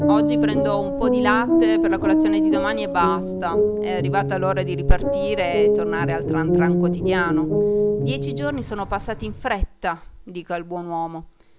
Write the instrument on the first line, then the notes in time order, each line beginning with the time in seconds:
tuba
0.00 D4
0.53 C#4
1.01 B3
1.48 E4
2.01 D#4
2.50 C#4
3.00 F#3
3.51 G#3
3.99 C#3
5.02 C#4
5.51 G#3
5.99 C#3
6.26 D#3
6.46 F3
7.02 F#3
7.26 D#3
7.50 G#3
7.99 C#3